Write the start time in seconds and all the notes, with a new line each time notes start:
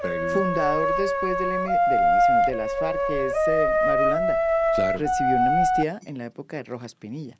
0.00 C#5
1.66 F5
2.50 C#5
3.33 D#5
4.13 E5
5.02 F#5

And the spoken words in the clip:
fundador después de, la, de emisión de las FARC, que es eh, Marulanda. Claro. Recibió una amnistía en la época de Rojas Pinilla.